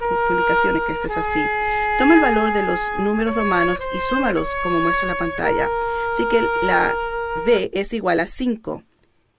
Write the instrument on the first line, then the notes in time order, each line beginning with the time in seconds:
oboe
0.00 A#4
1.08 G#4
3.25 C#5
3.79 C5
4.35 C#5
5.42 A#4